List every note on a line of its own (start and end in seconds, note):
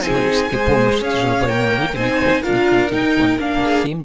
0.00 0.50 C4
0.00 0.48 D#4
0.00 0.51 G#4
0.00 0.97 G#5
0.51 1.00 G#3
0.51 1.49 G#4
0.51 0.98 C5
0.98 1.48 C#4
0.98 1.94 C#5
0.98 1.48 F5
1.48 1.93 A#3
1.48 1.97 A#4
1.48 1.95 G5
1.93 2.41 C4
1.93 2.43 D#4
1.93 2.41 C5
1.93 2.42 G#5
2.41 2.92 D4
2.41 2.88 F4
2.41 3.61 A#4
2.41 2.90 F5
2.88 3.36 D#4
2.88 3.38 D#4
2.88 3.39 G5
3.38 3.86 A#3
3.38 3.87 D4
3.38 3.87 F5
3.63 3.87 G#4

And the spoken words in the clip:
психологической и... помощи тяжелобольным людям их родственникам. Телефон плюс 7